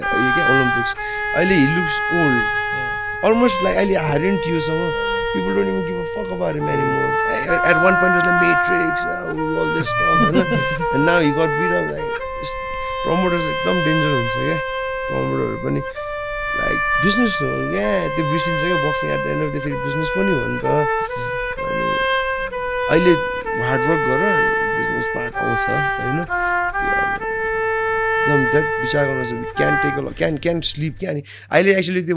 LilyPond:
\new Staff \with { instrumentName = "oboe" } { \time 4/4 \tempo 4 = 64 g'4 gis'2~ gis'8 c''8 | ais'2. a'4 | f'2 ais'8 d''8 c''8 ais'8 | a'8. ais'16 c''2.~ |
c''4 d''2 c''4~ | c''4 b'4 a'8 b'8 c''4 | b'4 a'2 g'4 | f'8 g'8 a'2~ a'8 g'8 | }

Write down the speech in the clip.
यो क्या ओलम्पिक्स अहिले he looks old. Almost like अहिले हारेन टियोसँग हजुर। people don't even give a fuck about him anymore. At, at one point, it was like Matrix, yeah, all this stuff, you know? and now he got beat up. Like it's- promoters एकदम danger हुन्छ क्या प्रमोटरहरू पनि like business हो. क्या त्यो बिर्सिन्छ क्या boxing at the end of the फेरि बिजनेस पनि हो नि त। अनि अहिले हार्डवर्क गर अनि बिजनेस पार्ट आउँछ होइन? त्यो अब एकदम द्याट विचार गर्नु can take a can can slip क्या अनि अहिले एक्चुली त्यो